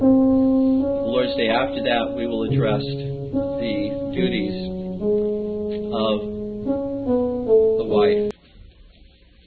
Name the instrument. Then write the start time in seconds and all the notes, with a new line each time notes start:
tuba
0.00 C4
0.79 C#4
2.49 C#3
3.32 C#4
4.16 F#3
5.00 G#3
6.65 C#4
7.06 B3
7.46 A3
7.89 G#3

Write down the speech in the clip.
the Lord's Day after that, we will address the duties of the wife.